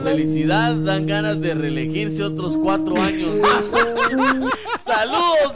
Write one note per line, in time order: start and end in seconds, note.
0.00 2.45 D#3
2.45 3.27 D#4
3.27 3.68 G#3
3.71 4.10 A#3
4.10 4.50 C4